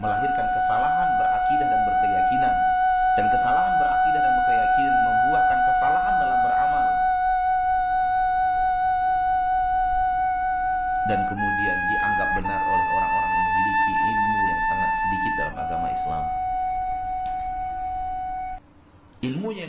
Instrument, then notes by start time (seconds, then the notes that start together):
flute
0.00 F#5
11.36 G#5
12.42 A5
15.50 F#5